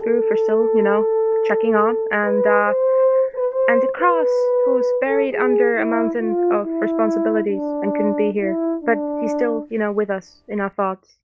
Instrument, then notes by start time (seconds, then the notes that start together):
horn
0.00 A4
2.22 B4
2.64 C5
3.33 B4
3.52 C5
3.97 B4
5.06 A4
5.31 G#4
5.73 E4
6.18 F4
6.61 E4
7.47 D4
8.38 E4
8.81 D4